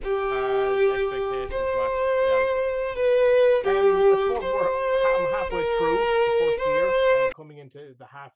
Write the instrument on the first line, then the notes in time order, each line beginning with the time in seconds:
violin
0.03 G4
1.50 C5
2.95 B4
3.63 G4
4.41 C5
5.50 A#4
6.58 C5